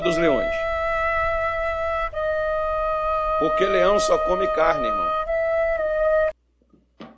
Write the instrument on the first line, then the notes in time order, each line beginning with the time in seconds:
flute
0.00 E5
2.12 D#5
5.26 E5
5.77 D#5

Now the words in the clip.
dos leões? Porque leão só come carne, irmão.